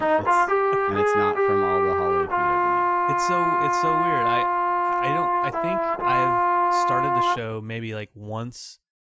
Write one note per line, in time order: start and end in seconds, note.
0.00 0.22 D#4
0.26 0.47 F4
0.47 0.94 G4
0.94 1.35 G#4
1.35 2.27 G4
2.30 5.53 F4
5.53 5.99 E4
5.99 7.38 F4